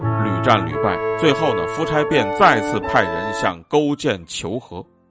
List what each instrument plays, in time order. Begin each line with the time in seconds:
0.00 tuba A2, trombone C#4, horn E4, trumpet A4
0.69 tuba A3, trombone E4, horn A4, trumpet C#5
2.08 trombone D4, tuba D4, trumpet F#5
2.81 tuba C#4, trombone E4, trumpet A5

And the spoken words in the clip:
屡战屡败。最后呢，夫差便再次派人向勾践求和，